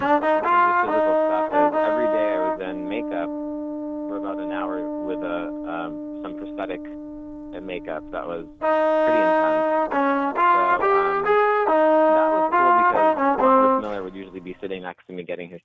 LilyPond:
\new Staff \with { instrumentName = "trombone" } { \time 4/4 \tempo 4 = 139 d'8 dis'8 f'4 dis'4. d'8 | dis'2 d'2~ | d'1~ | d'1~ |
d'1 | dis'2. cis'4 | f'4 g'4 gis'4 dis'4~ | dis'4 f'4 dis'8 cis'8 c'4 | }